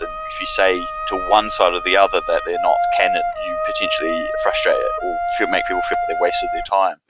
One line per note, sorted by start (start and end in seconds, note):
0.00 2.50 D#5
2.51 3.34 F5
3.34 4.99 D#5
4.99 6.66 F5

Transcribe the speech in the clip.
And if you say to one side or the other that they're not canon, you potentially frustrate it or feel, make people feel like they wasted their time.